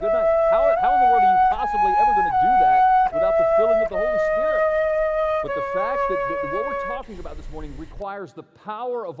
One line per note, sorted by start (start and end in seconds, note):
0.00 0.75 E5
0.75 1.53 F#5
1.55 2.31 G#5
2.31 3.09 F#5
3.11 3.89 E5
3.91 5.46 D#5
5.46 7.02 C#5